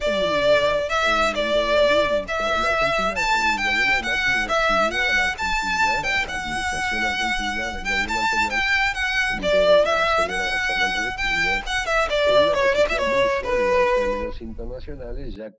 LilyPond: \new Staff \with { instrumentName = "violin" } { \time 4/4 \tempo 4 = 134 d''2 e''4 d''4~ | d''4 e''2 a''4 | g''4 fis''4 e''4 fis''4 | a''4. g''8 fis''2~ |
fis''4. g''8 a''4 g''4 | fis''4 d''4 e''4 fis''4~ | fis''4 g''4 fis''8 e''8 d''4 | cis''8 d''16 e''16 cis''4 b'2 | }